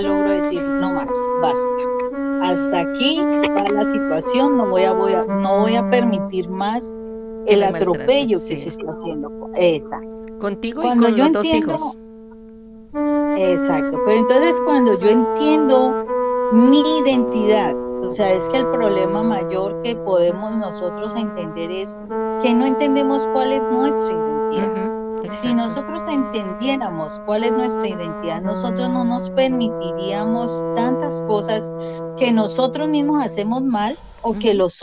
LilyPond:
\new Staff \with { instrumentName = "bassoon" } { \time 4/4 \tempo 4 = 57 d'8 cis'8 b4 cis'4 d'8 cis'8 | b8 a8 g4 a2~ | a1~ | a16 d'8 cis'8 b4 a4 b8.~ |
b16 b,4 e2 gis8.~ | gis4 a2. | gis2 a8 gis8 fis4 | e1 | }